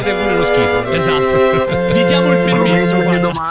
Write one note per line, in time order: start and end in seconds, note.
0.00 0.83 B3
0.00 0.85 G#4
0.00 0.86 D5
0.00 0.84 F5
0.84 1.67 C4
0.84 1.67 G4
0.84 3.32 C5
0.84 1.67 E5
1.67 3.32 F3
1.67 3.32 A4
1.67 3.32 F5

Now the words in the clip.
fate pure lo schifo. eh. Esatto. Vi diamo il permesso, Prometto che guarda.